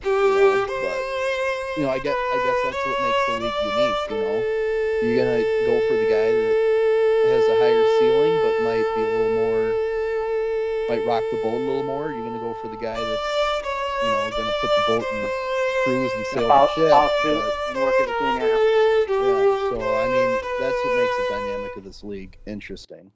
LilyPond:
\new Staff \with { instrumentName = "violin" } { \time 4/4 \tempo 4 = 88 g'4 c''2 b'4 | cis''4 d''4 a'2~ | a'1~ | a'1~ |
a'2. d''4 | cis''4 d''4 c''2 | d''2 c''8 ais'8 a'4 | g'4 c''4 b'2 | }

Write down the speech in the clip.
you know, but you know, I get I guess that's what makes the league unique, you know. You're gonna go for the guy that has a higher ceiling but might be a little more might rock the boat a little more. You're gonna go for the guy that's, you know, gonna put the boat and cruise and sail follow, the ship. Follow suit but, and work as a team, yeah. Yeah, so I mean that's what makes the dynamic of this league interesting.